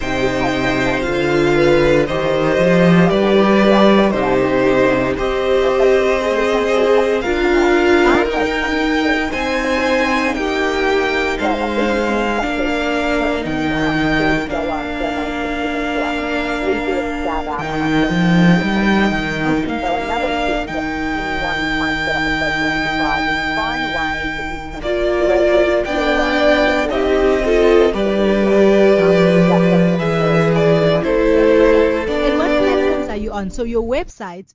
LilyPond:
<<
  \new Staff \with { instrumentName = "violin" } { \time 4/4 \tempo 4 = 58 g''4 f''4 dis''4 d''4 | c''4 dis''2 f''4 | g''4 gis''4 g''4 f''4~ | f''4 g''4 f''2~ |
f''4 g''2 f''4 | g''1 | d''4 g''4 dis''4 d''4~ | d''4 e''8 d''8 c''4 d''4 | }
  \new Staff \with { instrumentName = "violin" } { \time 4/4 c''4. b'8 c''4 b'4 | g'4 c''2 ais'4~ | ais'4 c''4 g'4 c''4 | ais'1~ |
ais'1~ | ais'1~ | ais'4 d''4 g'8 a'8 b'4~ | b'2 a'4. g'8 | }
  \new Staff \with { instrumentName = "viola" } { \time 4/4 dis'4 f'4 g'2 | dis'4 g'4 gis'4 f'4 | dis'1 | d'4 dis'4 d'2~ |
d'4 dis'2~ dis'8 d'8 | dis'1 | f'4 d'4 dis'8 f'8 g'4~ | g'4 gis'4 e'4 d'4 | }
  \new Staff \with { instrumentName = "cello" } { \time 4/4 c4 d4 dis8 f8 g4 | c4 c'2 d'4 | dis'4 c'4 ais4 gis4 | ais4 dis4 ais2~ |
ais4 dis8 f8 g8 dis8 ais4 | dis1 | ais4 b4 c'4 g4 | f4 e4 a4 b4 | }
>>